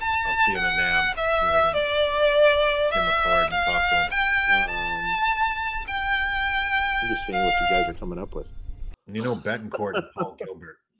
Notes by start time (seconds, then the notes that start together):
0.00 A5
0.55 F#5
1.16 E5
1.73 D5
2.91 E5
3.50 F5
4.11 G5
4.67 A5
5.87 G5
7.32 F5